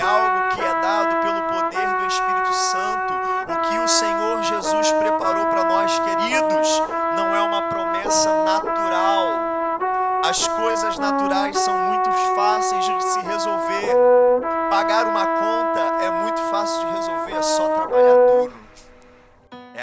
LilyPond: \new Staff \with { instrumentName = "trombone" } { \time 4/4 \tempo 4 = 104 fis'4 e'2 fis'4~ | fis'2 e'2 | dis'4 e'2 dis'4 | e'2 dis'4 e'4~ |
e'4 fis'4 e'4 cis'4 | fis'2. e'4 | b4 e'2.~ | e'2 dis'4 b4 | }